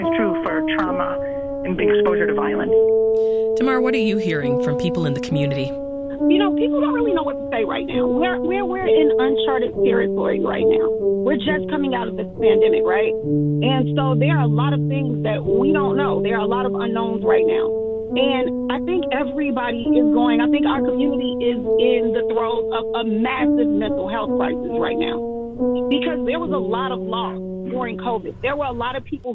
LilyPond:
\new Staff \with { instrumentName = "tuba" } { \time 4/4 \tempo 4 = 68 e'8 dis'8 cis'4 gis4 a4~ | a4 b4 cis'4 d'4 | cis'4 b4 a4 g4 | a8 g8 fis4 a4 d4~ |
d4. g2 a8~ | a8 b4 cis'4 d'4 b8~ | b8 a2 d'8 cis'8 b8 | ais4 b4 fis2 | }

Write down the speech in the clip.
is true for trauma and the exposure to violence. Tamar, what are you hearing from people in the community? You know, people don't really know what to say right now. We're we're we're in uncharted territory right now. We're just coming out of this pandemic, right? And so there are a lot of things that we don't know. There are a lot of unknowns right now. And I think everybody is going, I think our community is in the throes of a massive mental health crisis right now because there was a lot of loss during COVID. There were a lot of people